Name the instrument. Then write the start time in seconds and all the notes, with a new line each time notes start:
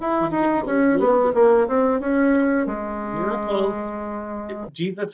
bassoon
0.00 E4
0.31 D#4
0.66 C#4
0.99 B3
1.34 A#3
1.67 C4
2.00 C#4
2.66 G#3